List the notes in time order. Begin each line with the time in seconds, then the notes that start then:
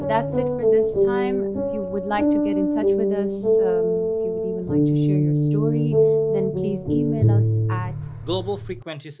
0.00 C#4
0.32 B3
0.61 A3
0.94 G3
1.54 C#4
2.18 D4
2.80 G3
3.42 A3
4.68 D3
5.91 A3
6.53 F#3
6.87 D3
7.20 A2